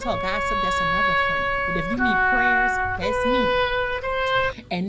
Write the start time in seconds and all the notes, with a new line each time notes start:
0.00 C#5
1.97 F#4
3.01 B4
4.02 C5